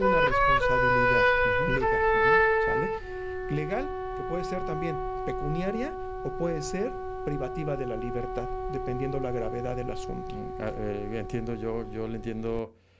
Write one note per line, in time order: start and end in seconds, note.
0.00 0.30 B4
0.30 0.60 C#5
0.60 1.80 B4
1.81 3.01 A4
3.01 12.59 F#4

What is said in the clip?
una responsabilidad legal. ¿Sale? Legal, que puede ser también pecuniaria o puede ser privativa de la libertad, dependiendo la gravedad del asunto. Mm, ah, eh, entiendo yo, yo le entiendo